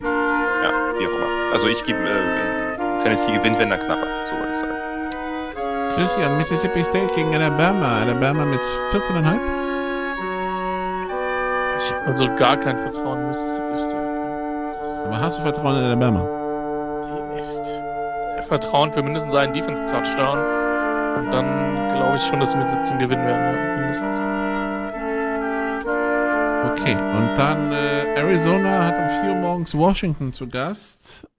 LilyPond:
<<
  \new Staff \with { instrumentName = "flute" } { \time 4/4 \tempo 4 = 65 ais'8 c''8 d''4 dis''4 f''4 | fis''2 f''4 fis''4~ | fis''4 gis''2 ais''4 | g''2 fis''2~ |
fis''2. f''4 | e''2 d''4 e''8 f''8 | g''4 f''8 e''2~ e''8 | d''4 e''2 f''4 | }
  \new Staff \with { instrumentName = "oboe" } { \time 4/4 f'4 ais'4 a'4 ais'4~ | ais'4. b'8 cis''4. b'8 | ais'4 dis''4 cis''2 | d''4 a'2.~ |
a'1~ | a'4. g'8 f'4 ais'4~ | ais'4 a'4 ais'4 a'8 g'8 | f'4 ais'4 a'2 | }
  \new Staff \with { instrumentName = "clarinet" } { \time 4/4 d'8 dis'8 f'4 dis'4 f'4 | dis'2 gis'4 fis'4~ | fis'2 f'4 fis'4~ | fis'4 e'4 d'2~ |
d'1~ | d'4 cis'4 d'2 | cis'4 d'2 cis'4 | d'2~ d'8 cis'8 d'4 | }
  \new Staff \with { instrumentName = "bassoon" } { \time 4/4 ais2 c'4 d'4 | dis'2 cis'8 b8 ais4 | dis'8 cis'8 b4 cis'4 fis4 | b4 cis'4 d'2 |
d1 | a2 ais8 a8 g4 | e4 f4 g4 a4 | ais8 a8 g4 a4 d4 | }
>>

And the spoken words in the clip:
Wie auch immer. Also ich gebe äh, Tennessee gewinnt, wenn dann knapper. So wollte ich sagen. Christian, Mississippi State gegen Alabama. Alabama mit 14,5. Ich habe also gar kein Vertrauen in Mississippi State. Aber hast du Vertrauen in Alabama? Vertrauen für mindestens einen Defense-Touchdown. Und dann glaube ich schon, dass sie mit 17 gewinnen werden, ja, mindestens. Okay, und dann äh, Arizona hat um 4 Uhr morgens Washington zu Gast.